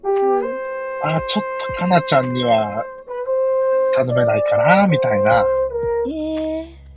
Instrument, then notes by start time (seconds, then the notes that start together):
horn
0.03 G4
0.41 C5
3.07 B4
3.26 C5
4.09 D5
4.88 C5
5.70 A#4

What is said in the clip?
うん。あ、ちょっとかなちゃんには頼めないかな、みたいな。ええー。